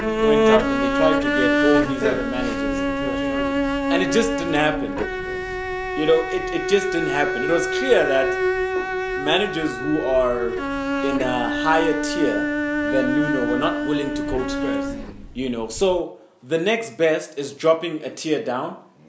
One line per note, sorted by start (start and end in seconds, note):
0.00 0.60 A3
0.60 1.22 C#4
1.22 1.84 D4
1.84 4.97 C#4
5.01 10.58 F#4
10.58 11.20 C#4
11.23 14.36 D4
14.38 15.00 C#4